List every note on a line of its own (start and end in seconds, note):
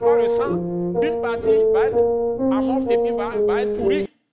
0.01 0.48 A#3
0.48 0.94 F3
0.94 1.42 A#3
1.43 1.91 A3
1.92 2.38 A#3
2.38 2.86 C4
2.86 3.32 A#3
3.32 3.79 G#3
3.81 4.05 G3